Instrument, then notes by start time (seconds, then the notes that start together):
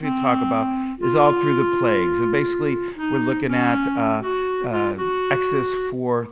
clarinet
0.00 C4
0.98 F4
2.95 D#4
3.45 C#4
4.19 F#4
4.69 F4
4.95 F#4